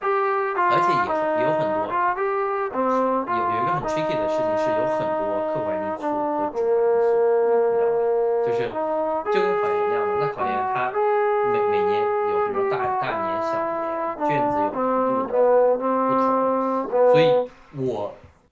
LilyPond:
\new Staff \with { instrumentName = "trombone" } { \time 4/4 \tempo 4 = 110 g'4 f'4 dis'4. f'8 | g'4 c'4 f'4 dis'4~ | dis'2. d'4 | ais1 |
dis'4 gis'2 fis'4 | gis'2. g'8 fis'8 | e'2 d'4 c'4 | b4 c'2 b4 | }